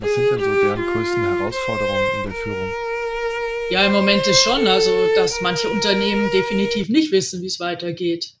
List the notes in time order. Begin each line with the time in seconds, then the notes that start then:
0.02 G#4
0.38 G4
0.76 F4
1.50 C5
2.29 A#4
3.79 C5
4.56 A4
5.29 A#4